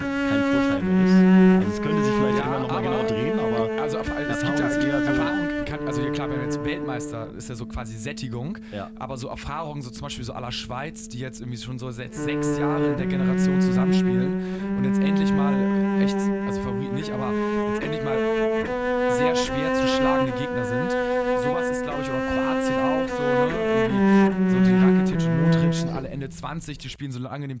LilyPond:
\new Staff \with { instrumentName = "cello" } { \time 4/4 \tempo 4 = 74 cis'4 fis4 gis4 a4~ | a4 d'2 d4~ | d4 a2.~ | a2. d4 |
fis2 g2~ | g4 gis4 a4 b4 | c'4 b2 c'4~ | c'8 b8 a8 g8 fis4 e4 | }